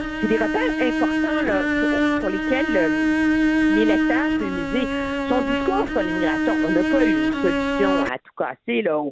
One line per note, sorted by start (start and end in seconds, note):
0.00 1.46 D#4
1.48 2.21 D4
2.21 4.40 D#4
4.40 5.86 C#4
5.88 7.32 D#4
7.32 8.06 C#4